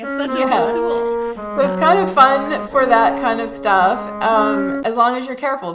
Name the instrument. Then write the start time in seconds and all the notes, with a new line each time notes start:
bassoon
0.02 C#4
0.27 C4
0.54 A#3
1.35 G#3
1.61 F#3
2.14 G#3
2.70 C#3
3.78 G#3
4.30 C#4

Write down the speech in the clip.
It's such a yeah. good tool. So yeah. it's kind of fun for that kind of stuff, um, as long as you're careful